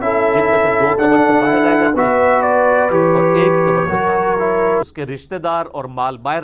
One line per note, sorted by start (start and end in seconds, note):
0.00 0.97 C#4
0.00 0.98 E4
0.00 1.94 A4
0.00 0.97 E5
0.98 1.94 D4
0.98 1.45 D4
0.98 1.95 F#5
1.45 1.93 E4
1.94 2.89 B3
1.94 2.90 F#4
1.94 3.87 B4
1.94 2.42 E5
2.42 2.90 D5
2.89 3.86 E3
2.89 3.86 G4
2.89 4.83 C#5
3.87 4.83 F#3
3.87 4.37 F#4
3.87 4.83 A#4
4.39 4.83 E4